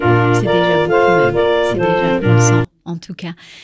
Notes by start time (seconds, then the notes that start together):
0.00 A#2 D4 F4 A#4
0.44 A#3 F4 A#4 D5
0.87 A3 C5 F5
1.32 A#3 A#4 D5
1.76 F3 A4 C5
1.98 C4
2.20 A#2 D4 F4 A#4